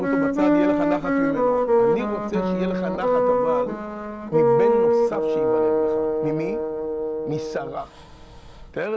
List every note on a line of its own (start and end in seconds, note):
0.00 0.33 C#4
0.35 1.01 D4
1.02 1.34 C#4
1.34 1.66 B3
1.66 1.97 A#3
1.97 2.30 G#3
2.33 2.99 F#3
2.99 3.65 B3
3.65 4.31 G#3
4.31 5.10 A#3
5.10 7.74 D#3